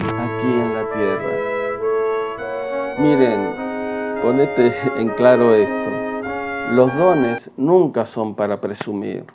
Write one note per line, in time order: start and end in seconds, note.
0.00 0.56 A2
0.00 2.68 E4
0.00 1.18 A4
0.00 0.89 C#5
0.60 1.19 A3
0.89 1.19 D5
1.19 1.77 G#3
1.19 1.78 B4
1.19 1.79 E5
1.77 2.37 A3
1.77 2.37 A4
1.77 2.37 C#5
2.37 2.97 A#3
2.37 2.95 C#5
2.37 4.15 F#5
2.68 2.96 C#4
2.95 3.57 B3
2.95 3.55 D4
2.95 3.25 B4
3.27 3.57 A4
3.56 4.15 C4
3.56 4.75 D#4
3.56 6.83 G#4
4.15 5.64 C#4
4.15 5.04 F5
4.76 5.06 C#4
5.05 6.25 D#4
5.05 6.22 D#5
5.64 6.24 C4
6.22 6.82 C#4
6.22 7.38 C#4
6.22 6.81 F5
6.82 7.38 A#3
6.82 7.38 A#4
6.82 7.38 G5